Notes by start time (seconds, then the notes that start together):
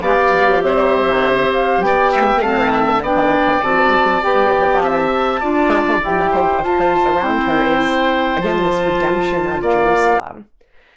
0.00 B3 G4 D5 F5
0.61 C4 C5 E5
1.53 F5
1.81 B3 D5 G5
2.12 E5
2.40 A3 C4 F5 A5
2.73 E5
3.01 B3 D4 D5 G5
3.62 C4 F#4 A5
4.21 B3 G4 G5
4.81 C4 E5 A5
5.40 D4 F4 D5
6.02 E4 G4 G5
6.31 C5
6.62 F4 A5
7.21 C4 E4 G5
8.41 F3 F4 A5
9.61 A#3 D5 F5